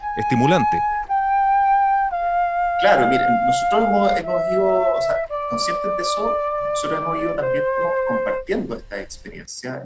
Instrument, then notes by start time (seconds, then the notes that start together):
flute
0.00 G#5
1.08 G5
2.11 F5
4.22 E5
5.29 D5
7.40 C5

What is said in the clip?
estimulante. Claro, miren, nosotros hemos, ido, o sea, conscientes de eso, nosotros hemos ido también como compartiendo esta experiencia,